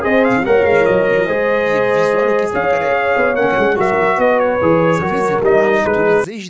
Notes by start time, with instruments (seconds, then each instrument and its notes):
0.00 tuba C4, trombone G#4, horn C5, trumpet D#5
0.24 trumpet F5
0.45 tuba A#3, trombone A#4, horn C#5, trumpet F#5
0.63 tuba G#3, trumpet F5
0.85 tuba F#3, trumpet D#5
1.26 tuba G#3, trombone G#4, horn C5
2.52 tuba C#4, horn C#5, trumpet F5
3.16 tuba B3
3.35 tuba A#3, trombone C#4, trumpet F#5
3.58 tuba G#3
3.76 tuba F#3, trombone F#4, horn A#4, trumpet E5
4.16 tuba B3, horn B4, trumpet D#5
4.39 trumpet C#5
4.61 tuba E3, trombone G#4
5.00 tuba F#3, trombone F#4, horn A#4
5.42 tuba G3, trombone D#4, trumpet D#5
5.83 tuba G#3, horn G#4, trumpet B4